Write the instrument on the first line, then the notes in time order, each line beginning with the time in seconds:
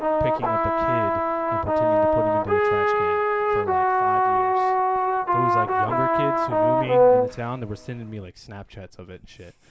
trombone
0.00 D#4
0.45 E4
1.66 D#4
2.47 G#4
3.67 F#4
5.27 F4
5.67 F#4
5.90 E4
6.50 D#4
6.86 B3